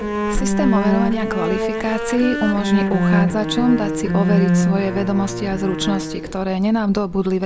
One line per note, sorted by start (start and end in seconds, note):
0.00 0.37 G#3
0.39 1.11 G3
1.11 1.83 A3
1.83 2.19 A#3
2.20 2.56 D4
2.58 2.91 G3
2.91 3.28 F3
3.30 4.03 D#3
4.07 4.77 F3
4.77 5.50 A#2
5.50 6.24 D#3